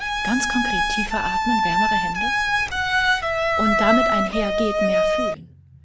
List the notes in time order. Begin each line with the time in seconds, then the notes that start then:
0.00 G#5
1.10 A5
2.14 G#5
2.71 F#5
3.22 E5
4.31 D#5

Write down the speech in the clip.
ganz konkret tiefer atmen, wärmere Hände und damit einhergeht mehr fühlen.